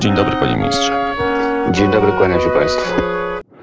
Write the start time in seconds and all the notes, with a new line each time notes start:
0.00 C4 D#4 D#5 F#5
0.57 C#4 G#4 C#5 F5
1.15 A#3 C#4 F#5
1.73 F#3 F#4 B4
2.00 A#4
2.29 B3 B4 D#5
2.82 F3 G#4 C#5